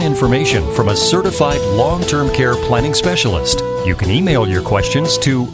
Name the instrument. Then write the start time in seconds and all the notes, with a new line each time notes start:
horn
0.00 G4
0.64 A4
1.31 B4
1.96 A4
3.28 B4
3.99 F#4
4.65 B4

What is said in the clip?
information from a certified long term care planning specialist. You can email your questions to